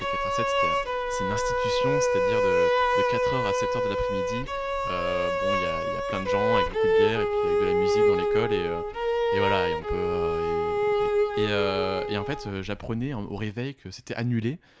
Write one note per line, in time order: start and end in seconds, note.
0.00 0.85 C#5
0.85 4.43 B4
4.47 6.25 C#5
6.25 6.70 B4
6.73 7.14 A4
7.14 8.93 G#4
8.93 9.81 A#4
9.81 12.50 G#4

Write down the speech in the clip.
Les 4 à 7, c'était c'est une institution, c'est-à-dire de, de 4h à 7h de l'après-midi. Euh, bon, il y a, y a plein de gens avec beaucoup de bière, et puis avec de la musique dans l'école, et, euh, et voilà, et on peut... euh, et, et, euh, en fait, euh, j'apprenais en- au réveil que c'était annulé